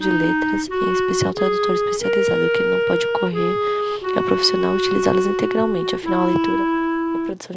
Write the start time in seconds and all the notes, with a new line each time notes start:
0.00 D#4
0.67 F#4
1.34 G#4
2.00 A#4
3.32 G#4
4.01 F#4
6.02 E4